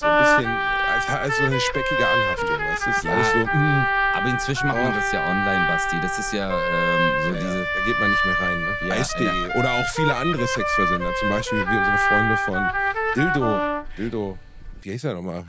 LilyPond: \new Staff \with { instrumentName = "oboe" } { \time 4/4 \tempo 4 = 139 d'4 g'2 a'8 b'8 | c''4. ais'8 gis'8 g'8 a'4 | g'2~ g'8 fis'8 g'4~ | g'2. c''4~ |
c''4 d''2.~ | d''4 dis''4 f''4 ais'8 dis''8 | c''8 d''4 c''4 b'8 g'4~ | g'4 fis'8 g'8 a'8 fis'8 d'4 | }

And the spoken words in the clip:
So ein bisschen, als, als so eine speckige Anhaftung, weißt du? Es ist ja, alles so, mm, aber inzwischen macht oh. man das ja online, Basti. Das ist ja ähm, so ja, diese. Ja. Da geht man nicht mehr rein, ne? Ja, Eis.de. Oder auch viele andere Sexversender. Zum Beispiel wie unsere Freunde von Dildo. Dildo, wie heißt er nochmal?